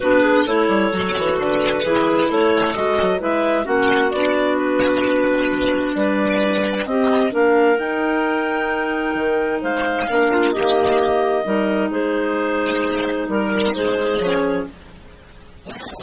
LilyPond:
<<
  \new Staff \with { instrumentName = "clarinet" } { \time 4/4 \tempo 4 = 131 b'4 cis''2 b'4~ | b'4 cis''4 dis''4 e''4 | fis''4 d''4 b'2~ | b'4 d''2 dis''4 |
f''4 g''2.~ | g''4 f''2 dis''4~ | dis''2 c''2~ | c''4 ais'4 c''4 cis''4 | }
  \new Staff \with { instrumentName = "clarinet" } { \time 4/4 fis'8 gis'8 a'2. | gis'4 a'2 b'4 | fis'1~ | fis'4 b'2 g'4 |
ais'1~ | ais'4 c''4 ais'8 f'8 g'4~ | g'4 ais'4 gis'2~ | gis'4 ais'4 gis'2 | }
  \new Staff \with { instrumentName = "clarinet" } { \time 4/4 d'4 e'4 fis'2 | e'2 fis'4 e'4 | cis'4 d'2.~ | d'2. c'4 |
d'4 dis'2.~ | dis'2 d'4 ais4~ | ais4 dis'2.~ | dis'2. cis'4 | }
  \new Staff \with { instrumentName = "bassoon" } { \time 4/4 b4 a8 g8 fis8 e8 d4 | e4 a4 gis8 fis8 gis4 | ais4 b2.~ | b4 g2 c'4 |
ais4 dis'2. | dis4 gis4 ais4 dis4~ | dis4 g4 gis2~ | gis4 g4 gis4 f4 | }
>>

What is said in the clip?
Jesus. Significa que diante da lei judaica, diante da lei de Moisés, ele era o pai. Por causa de José, ele é, Jesus é o